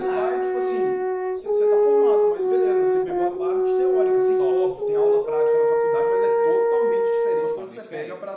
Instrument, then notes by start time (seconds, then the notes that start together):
horn
0.00 F#4
1.45 G#4
2.36 F#4
3.08 F4
3.33 F#4
4.78 G#4
5.24 A#4